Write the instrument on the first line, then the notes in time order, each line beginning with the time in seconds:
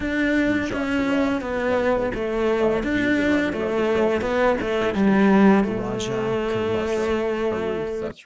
cello
0.00 D4
0.73 C#4
1.41 B3
2.14 A3
2.83 D4
3.52 A3
4.21 B3
4.61 A3
4.94 G3
5.63 A3